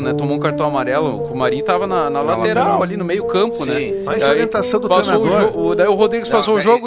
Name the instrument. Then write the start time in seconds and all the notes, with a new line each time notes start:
tuba
0.00 D3
0.47 D4
0.94 C4
1.16 A#3
1.40 A3
1.88 A#3
2.35 F3
3.19 A#3
3.65 A3
3.85 G3
4.08 A3
4.56 B3
5.03 C4
5.27 A#3
5.52 G#3
5.98 A#3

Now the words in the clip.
né? Tomou um cartão amarelo. O Marinho tava na, na lateral, lateral. ali no meio campo, Sim, né? sim. Mas aí orientação do o treinador- jo- o- daí o Rodrigues passou Não, o jogo